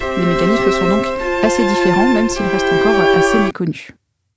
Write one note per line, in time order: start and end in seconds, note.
0.00 1.19 C4
0.00 1.16 G4
0.00 2.92 C5
0.00 1.17 E5
1.18 2.36 F4
1.18 2.35 F4
1.18 2.34 A5
2.34 3.51 E4
2.34 3.51 G4
2.34 3.51 G5
2.92 3.50 C#5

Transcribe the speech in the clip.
Les mécanismes sont donc assez différents, même s'ils restent encore assez méconnus.